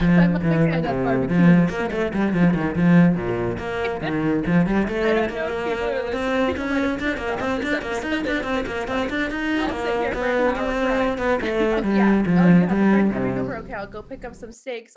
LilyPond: \new Staff \with { instrumentName = "cello" } { \time 4/4 \tempo 4 = 142 f4 e4 c4 f4 | ais8 a8 g8 f8 dis8 f4 ais,8~ | ais,8 ais4 dis4 f8 g8 a8~ | a8 ais2 c'4 cis'8~ |
cis'8 d'8 ais8 c'8 d'8 ais8 dis'8 d'8 | c'8 ais8 c'8 d'8 dis'4 ais4 | b4 c'4. b8 a4 | g4 f4 g4 c4 | }